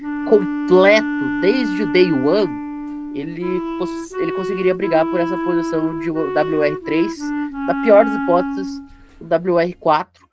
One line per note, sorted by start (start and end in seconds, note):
0.00 3.38 D4
3.38 4.06 E4
4.10 4.78 F#4
4.78 6.11 E4
6.11 6.79 F#4
6.80 7.14 E4
7.16 7.49 D4
7.49 8.85 C#4